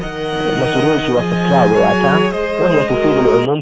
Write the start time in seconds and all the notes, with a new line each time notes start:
0.00 D#3 A#4 D#5 F#5
1.16 F3 G#4 G#5
1.74 F#3 C#5
2.31 G#3 C5 D#5
2.89 F#4 A#4